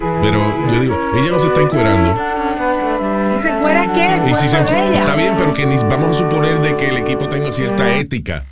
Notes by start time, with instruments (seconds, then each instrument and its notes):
0.00 cello E3, viola E4, saxophone G#4, flute B4
0.38 cello E4
0.65 cello D4
0.87 cello C#4, saxophone A#4, flute C#5
1.28 cello B3, viola F#4, saxophone B4, flute D5
1.71 cello C#4, viola E4, saxophone A4, flute E5
2.15 viola D4, cello D4, flute F#5
2.37 cello C#4
2.57 cello B3, saxophone B4
2.81 cello A3
2.97 cello G3, flute E5
3.43 cello A3, viola C#4, saxophone A4
3.62 cello G3
3.84 cello F#3, viola D4, flute F#5
4.07 cello E3
4.28 cello D3
4.52 saxophone B4
4.61 saxophone C#5
4.70 cello G3, saxophone B4, flute E5
5.13 cello A3, viola C#4, saxophone A4
5.35 flute D5
5.55 cello D3, viola A3, saxophone F#4
7.59 cello G3, viola A#3, saxophone G4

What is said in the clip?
Pero Yeah. yo digo, ella no se está encuerando. ¿Y si se encuera qué? El cuerpo si se encu- de ella. Está bien, pero que ni- vamos a suponer de que el equipo tenga cierta ética.